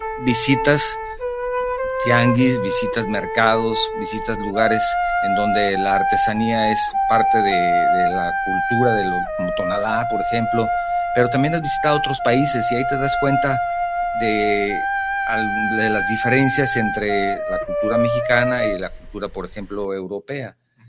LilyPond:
\new Staff \with { instrumentName = "flute" } { \time 4/4 \tempo 4 = 102 a'2 b'4 c''4 | b'4 a'2~ a'8. f''16~ | f''4.~ f''16 g''4 gis''4 g''16~ | g''8. f''4 g''2 dis''16~ |
dis''8. f''2. g''16~ | g''8. f''2.~ f''16~ | f''4 g''2.~ | g''4 f''8 dis''8 d''4 dis''4 | }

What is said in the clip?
visitas tianguis, visitas mercados, visitas lugares en donde la artesanía es parte de, la cultura, de lo, como Tonalá, por ejemplo, pero también has visitado otros países y ahí te das cuenta de, de las diferencias entre la cultura mexicana y la cultura, por ejemplo, europea.